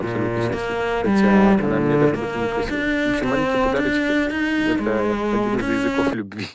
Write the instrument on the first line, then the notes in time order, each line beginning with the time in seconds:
cello
0.02 A#2
0.52 A#3
1.05 G3
1.61 D3
2.14 A#3
2.69 D4
3.23 C4
3.76 D4
4.30 D#4
4.78 G#3
5.60 C#4